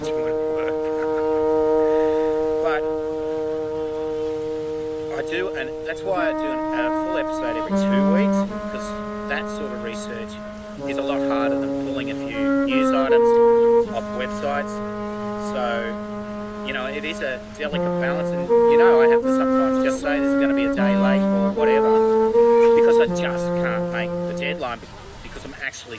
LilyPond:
\new Staff \with { instrumentName = "bassoon" } { \time 4/4 \tempo 4 = 78 dis1~ | dis1 | dis'2 g4 gis4~ | gis2 cis2 |
cis'8 c'8 ais4 gis2~ | gis2. f4 | ais4 c'4 cis'4 g4 | a4 ais4 f2 | }